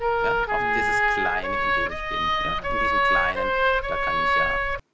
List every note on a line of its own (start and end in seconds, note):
0.00 0.47 A#4
0.47 1.42 G#4
1.42 1.89 C#5
1.89 2.61 D#5
2.62 3.34 C#5
3.34 3.82 C5
3.82 4.78 C#5